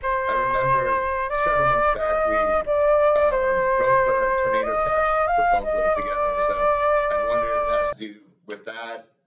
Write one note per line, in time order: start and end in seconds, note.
0.02 1.29 C5
1.29 1.95 D5
1.97 2.63 D#5
2.66 3.31 D5
3.31 4.62 C5
4.62 5.27 D#5
5.27 5.60 F5
5.63 5.95 D#5
5.95 7.92 D5